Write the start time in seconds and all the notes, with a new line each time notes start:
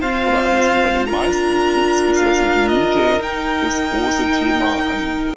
0.00 C4 F4 C5 F5
1.05 D4 F4 A#4 A#5
2.15 F5
2.68 D#5
3.20 D#4 G5